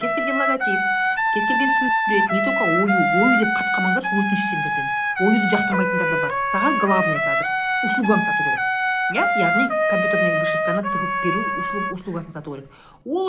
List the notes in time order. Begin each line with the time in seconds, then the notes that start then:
0.00 E5
0.59 F#5
1.16 A5
2.29 E5
2.86 F5
3.42 F#5
4.02 G#5
5.16 F#5
5.72 B4
6.29 C#5
6.87 D#5
7.15 E5
7.43 F#5
8.02 G#5
8.57 F#5
9.15 F5
9.69 D#5
10.83 C#5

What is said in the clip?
кез келген логотип кез келген сурет не только ою ою деп қатып қалмаңдаршы өтініш сендерден. Оюды жақтырмайтындар да бар. Саған главный қазір услуганы сату керек. Иә? Яғни компьютерный вышивканы тігіп беру услугасын сату керек. Ол